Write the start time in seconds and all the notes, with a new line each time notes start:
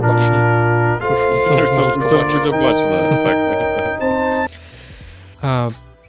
0.00 A#2 D4 F4 A#4
1.00 A3 F4 C5 F5
1.99 A#3 A#4 D5
2.49 D#3 D#4 G5
3.00 D#4
3.46 C#4
3.99 C4 C5 A5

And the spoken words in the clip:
бачна. Будзе бачна так А,